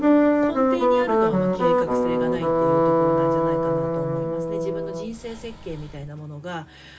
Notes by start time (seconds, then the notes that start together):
0.00 D4
0.53 C4
0.78 B3
1.06 A3
1.31 F#3
1.58 B3
1.85 B2
2.40 E3